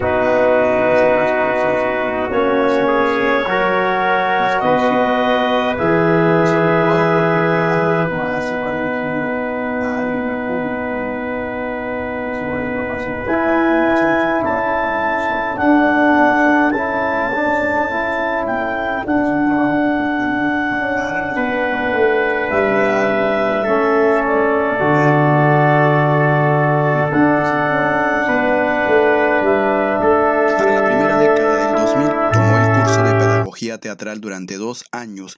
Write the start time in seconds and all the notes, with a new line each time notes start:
0.00 B3 D#4 F#4 B4
2.30 A#3 C#4 C#5
2.87 G#4
3.46 F#3 F#4 A#4
4.59 B3 B4 D#5
5.77 E3 G#4 E5
8.06 B3 D#4 F#5
13.26 E4 G#5
14.43 C#4 A4 A5
15.57 D4 F#5
16.70 C#4 E4 A5
17.34 D4
17.89 E4
18.46 G5
19.04 D4 F#5
20.77 C#4
21.35 B3 B4
21.92 A3
22.50 G3 E5
23.63 A3 C#4 A4
24.26 D5
24.79 D3 F#4
27.11 D4 F#5
27.69 C#4
28.27 B3 B4
28.86 A3
29.41 G3 E5
30.00 A3 A4
30.57 G3
31.14 A3
31.73 E4
32.30 A2 C#4 A4
32.87 G4